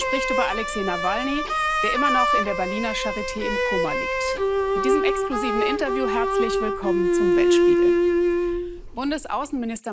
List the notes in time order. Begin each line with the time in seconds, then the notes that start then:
0.00 C5
0.49 D5
1.49 D#5
1.95 D5
2.44 C5
3.40 B4
3.88 C5
4.36 G4
5.31 G#4
5.86 G4
6.83 F4